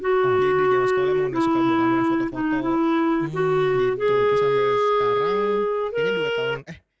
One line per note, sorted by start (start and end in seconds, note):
0.00 1.31 F#4
1.31 2.30 E4
2.32 2.61 D#4
2.61 3.27 E4
3.33 3.97 F#4
3.97 5.92 G#4
5.92 6.58 A#4